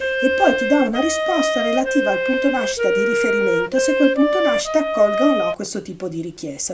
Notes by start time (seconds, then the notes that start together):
0.00 C5
0.92 D#5
1.83 C5
2.77 A#4
3.71 C5
4.15 D5
4.64 D#5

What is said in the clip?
e poi ti dà una risposta relativa al punto nascita di riferimento se quel punto nascita accolga o no questo tipo di richiesta.